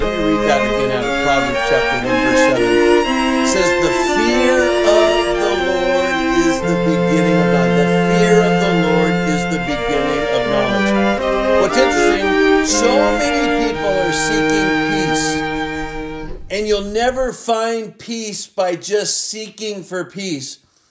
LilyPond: <<
  \new Staff \with { instrumentName = "violin" } { \time 4/4 \tempo 4 = 118 dis''2 f''4 g''4 | gis''4 ais''2 a''4~ | a''4 ais''4. g''4.~ | g''4 f''2.~ |
f''1~ | f''4 g''8 f''8 dis''4 f''4 | g''4 f''2 g''4~ | g''1 | }
  \new Staff \with { instrumentName = "violin" } { \time 4/4 c''2 cis''2 | c''4 ais'4 c''2 | d''2. c''4~ | c''1~ |
c''2. d''4~ | d''2 c''4 ais'8 gis'8 | g'4 c''4 ais'2~ | ais'1 | }
  \new Staff \with { instrumentName = "viola" } { \time 4/4 gis'2. ais'4 | dis'4 f'4 c'4 f'4~ | f'1 | e'4 a'2.~ |
a'2. ais'4~ | ais'4 b'4 g'8 gis'8 g'8 f'8 | dis'2 d'4 dis'4~ | dis'1 | }
  \new Staff \with { instrumentName = "cello" } { \time 4/4 gis2 cis'4 ais4 | c'4 d'4 e'4 f'8 e'8 | d'8 c'8 ais8 a8 ais4 c'4~ | c'4 f2.~ |
f2. ais8 c'8 | ais8 gis8 g4 c'4 d'4 | dis'4 gis4 ais4 dis4~ | dis1 | }
>>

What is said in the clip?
Let me read that again out of Proverbs chapter 1 verse 7. It says the fear of the Lord is the beginning of knowledge. The fear of the Lord is the beginning of knowledge. What's interesting, so many people are seeking peace and you'll never find peace by just seeking for peace.